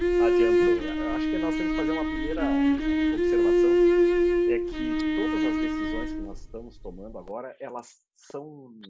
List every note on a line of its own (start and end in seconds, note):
0.00 0.79 F4
0.79 2.37 D#4
2.38 2.78 C#4
2.79 3.17 D#4
3.17 4.72 F4
4.72 6.30 D#4